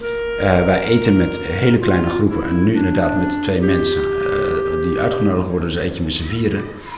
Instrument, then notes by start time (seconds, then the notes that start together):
clarinet
0.00 A#4
1.79 F4
2.26 E4
2.72 D4
3.59 G4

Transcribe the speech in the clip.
Eh, wij eten met hele kleine groepen en nu inderdaad met twee mensen die uitgenodigd worden, dus eet je met z'n vieren.